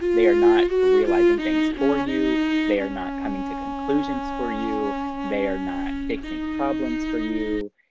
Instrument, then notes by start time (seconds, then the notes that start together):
viola
0.00 F4
0.69 F#4
1.05 F4
1.37 D#4
1.77 C#4
2.07 D#4
2.77 C#4
6.23 D#4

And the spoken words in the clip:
They are not realizing things for you, they are not coming to conclusions for you, they are not fixing problems for you.